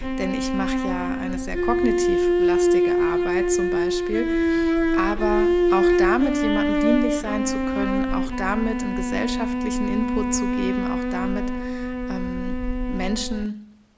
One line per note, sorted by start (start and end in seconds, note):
0.01 1.54 C4
1.54 4.12 F4
4.12 5.16 E4
5.18 6.19 F4
6.19 7.23 D4
7.25 8.29 C4
8.29 13.46 B3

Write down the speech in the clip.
denn ich mache ja eine sehr kognitiv lastige Arbeit zum Beispiel. Aber auch damit jemandem dienlich sein zu können, auch damit einen gesellschaftlichen Input zu geben, auch damit ähm, Menschen